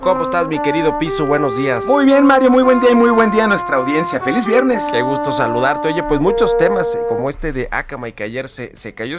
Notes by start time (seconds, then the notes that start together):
0.00 C4
0.53 D4
1.05 G4
2.08 C4
2.61 F4
4.20 F#4
4.43 G4
4.72 D4
6.23 A#3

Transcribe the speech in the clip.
¿Cómo estás, mi querido Pisu? Buenos días. Muy bien, Mario, muy buen día y muy buen día a nuestra audiencia. ¡Feliz viernes! Qué gusto saludarte. Oye, pues muchos temas eh, como este de Akamai que ayer se, se cayó.